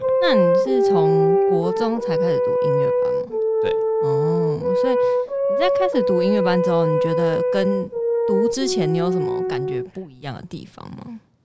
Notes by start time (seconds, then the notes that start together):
0.00 C5
0.65 G4
1.62 A4
1.96 B4
3.30 A4
4.61 B4
5.27 C#5
5.92 B4
7.92 A#4
8.57 F#4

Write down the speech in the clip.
那你是从国中才开始读音乐班吗？对，哦，所以你在开始读音乐班之后，你觉得跟读之前你有什么感觉不一样的地方吗？